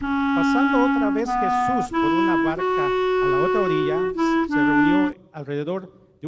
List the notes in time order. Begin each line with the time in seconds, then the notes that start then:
0.01 C#4
1.24 B3
1.90 E4
2.55 F#4
4.14 E4
4.48 D4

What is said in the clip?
pasando otra vez Jesús por una barca a la otra orilla, se reunió alrededor de